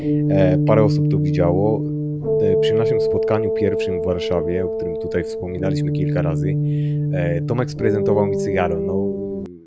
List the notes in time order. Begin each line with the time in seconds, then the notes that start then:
0.00 D3
2.24 A3
5.56 D3
7.78 G3